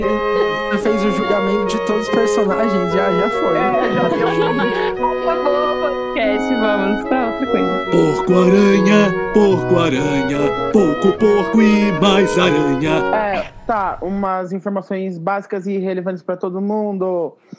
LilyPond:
<<
  \new Staff \with { instrumentName = "oboe" } { \time 4/4 \tempo 4 = 145 dis''2 f''2 | dis''2 e''2~ | e''4 dis''4 cis''2 | dis''2. fis''4~ |
fis''4 e''2. | dis''8 cis''2~ cis''8 b'4 | fis''4 e''4 dis''4 cis''4 | dis''8 cis''8 b'2 ais'4 | }
  \new Staff \with { instrumentName = "saxophone" } { \time 4/4 c''2 cis''2~ | cis''4 c''4 cis''4 b'4 | cis''4. b'4. ais'4 | b'2. gis'4~ |
gis'2 fis'4 ais'4 | b'2 ais'4 fis'4 | ais'4 gis'4 fis'8 gis'8 ais'4~ | ais'2 gis'4 fis'4 | }
  \new Staff \with { instrumentName = "horn" } { \time 4/4 gis'2. ais'4~ | ais'4 gis'2. | fis'2 gis'4 fis'4~ | fis'2. dis'4~ |
dis'4 e'4 cis'4 fis'4~ | fis'4 gis'4 fis'8 e'8 dis'4 | cis'4 b8 cis'8 dis'8 f'8 fis'8 e'8 | dis'2 f'4 cis'4 | }
  \new Staff \with { instrumentName = "tuba" } { \time 4/4 gis2 cis'8 c'8 ais8 gis8 | fis4 gis4 cis'4 gis4 | ais4 b4 e4 fis4 | b2. c'4~ |
c'4 cis'4 ais4 fis4 | b4 e4 fis4 b,4 | fis4 gis8 ais8 b4 fis4 | g4 gis4 cis4 fis4 | }
>>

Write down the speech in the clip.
Você fez o julgamento de todos os personagens, já, já foi. É, já deu. Acabou o podcast, vamos pra outra coisa. Porco-aranha, porco-aranha, pouco porco e mais aranha. É, tá, umas informações básicas e relevantes para todo mundo.